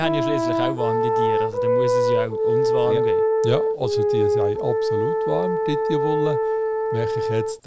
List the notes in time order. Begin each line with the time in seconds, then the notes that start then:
0.00 E4
0.76 A4
1.52 B4
2.29 A4
3.79 G#4
4.55 A4